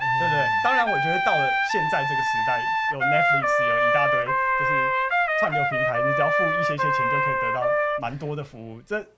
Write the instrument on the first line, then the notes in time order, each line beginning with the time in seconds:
trumpet
0.00 A5
0.86 G5
1.68 A5
2.99 F5
3.41 D5
4.26 C5
5.10 F5
5.27 D#5
5.51 F5
5.71 D#5
5.93 D5
6.77 C5
7.60 D5